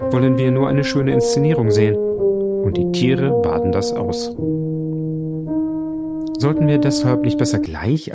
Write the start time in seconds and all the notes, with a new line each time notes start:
0.00 C4
1.09 A#3
1.62 G#3
2.17 G3
2.72 F3
3.25 A#3
4.37 D#3
5.46 D#4
6.55 D4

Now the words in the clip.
wollen wir nur eine schöne Inszenierung sehen, und die Tiere baden das aus. Sollten wir deshalb nicht besser gleich